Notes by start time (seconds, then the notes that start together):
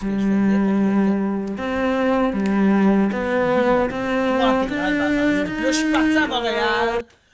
0.01 G3
1.57 C4
2.33 G3
3.12 B3
3.90 C4
4.69 D4
5.46 D#4
6.25 A#3